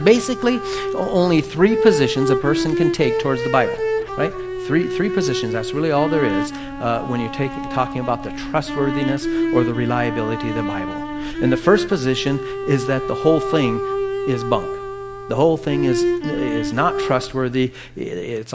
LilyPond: \new Staff \with { instrumentName = "viola" } { \time 4/4 \tempo 4 = 111 g'2. a'4 | g'8 e'8 f'8 a'8 ais'4 a'8 g'8 | fis'2. d'4 | cis'1 |
d'4 e'4 d'2~ | d'4 e'8 f'8 g'2~ | g'1~ | g'4 f'4 d'4 g'4 | }